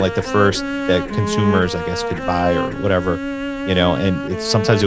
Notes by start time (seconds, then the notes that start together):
0.00 A#3
0.24 C4
0.55 C#4
1.09 G#3
1.62 A#3
2.18 C4
2.72 C#4
4.30 A3